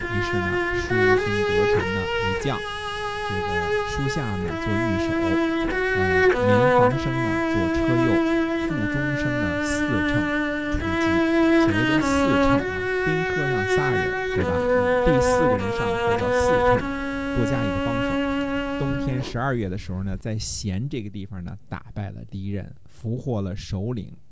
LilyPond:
\new Staff \with { instrumentName = "cello" } { \time 4/4 \tempo 4 = 100 f'4. fis'8 gis'4 ais'4 | gis'2.~ gis'8 e'8~ | e'4. fis'4 b4 e'8~ | e'2~ e'8 d'4.~ |
d'2 e'4. dis'8 | cis'4 fis'2. | b2 ais4 b4 | cis'1 | }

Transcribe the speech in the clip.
于是呢，叔孙得臣呢为将，这个叔夏呢做御手，呃，绵房生呢做车右，傅中生呢四乘出击。所谓的四乘啊，兵车上仨人，对吧？嗯，第四个人上车叫四乘。多加一个帮手。冬天十二月的时候呢，在咸这个地方呢，打败了敌人，俘获了首领